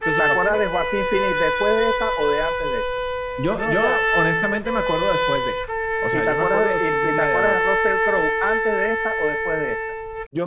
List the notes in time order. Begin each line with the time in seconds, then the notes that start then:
0.01 A4
0.52 B4
3.58 A4
4.64 B4
5.68 A4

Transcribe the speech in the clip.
¿Te acuerdas de Joaquín Phoenix después de esta o de antes de esta? Yo, yo honestamente me acuerdo después de. O sea, ¿Y te, acuerdas, de, y, te acuerdas de Russell Crowe antes de esta o después de esta? Yo